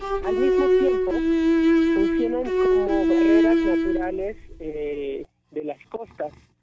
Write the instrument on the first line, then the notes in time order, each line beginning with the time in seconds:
viola
0.00 G4
0.23 F#4
1.09 E4
2.45 F#4
2.87 E4